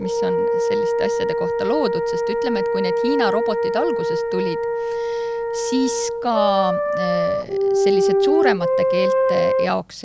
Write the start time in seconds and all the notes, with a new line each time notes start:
0.00 A#4
6.32 D5
7.47 G4
8.58 C5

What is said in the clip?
mis on selliste asjade kohta loodud, sest ütleme, et kui need Hiina robotid alguses tulid, siis ka eh, sellised suuremate keelte jaoks